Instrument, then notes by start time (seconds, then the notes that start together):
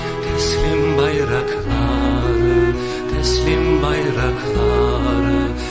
viola
0.00 G#4
1.65 C#4
2.23 F4
2.74 F#4
4.41 G#4
4.96 C#4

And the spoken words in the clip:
teslim bayrakları, teslim bayrakları